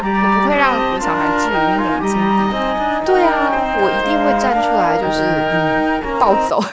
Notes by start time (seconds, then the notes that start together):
0.00 G3 G4 D5 A#5
0.50 C4 D#5 A5
0.99 D4 F4 A#4
1.52 D#4 G5
1.77 F4 G#5
1.99 G3 G4 D#5 A#5
2.50 C4 D#4 G#5
2.78 D4
3.04 D#4 A#4 G5
3.27 D4
3.51 C4 C5
3.80 A#3
4.02 G#3 F5
4.52 A#3 D4 A#4
5.01 D#3 D#4 G5
5.51 D#4
6.03 A#3 C#4 A#5
6.25 C4 D#4